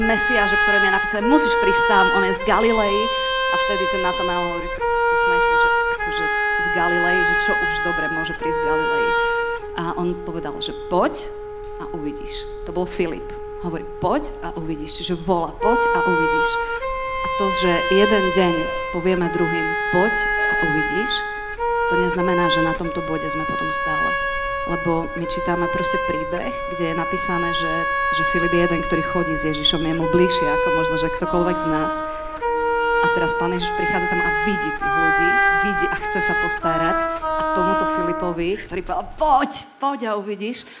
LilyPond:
\new Staff \with { instrumentName = "oboe" } { \time 4/4 \tempo 4 = 50 gis'4 ais'4 c''2 | ais'4 gis'2 ais'4 | gis'1~ | gis'4 ais'4 c''2 |
gis'2 ais'8 c''8 cis''4~ | cis''4 c''4 cis''2~ | cis''4 b'4 dis'4 ais'4 | gis'4 g'4 gis'8 e'8 dis'4 | }